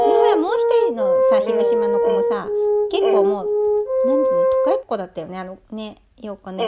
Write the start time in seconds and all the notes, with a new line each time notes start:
0.00 G#4
0.48 A#4
0.97 C5
1.44 A#4
2.43 G#4
2.89 G4
3.39 G#4
3.85 C5